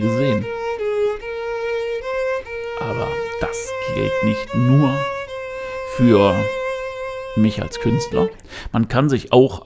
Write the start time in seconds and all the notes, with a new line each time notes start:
0.00 C5
0.41 A#4
0.79 G#4
1.20 A#4
2.01 C5
2.45 A#4
3.65 C5
4.46 C#5
5.27 C5
7.71 A#4
8.11 A4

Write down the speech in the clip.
gesehen. Aber das gilt nicht nur für mich als Künstler. Man kann sich auch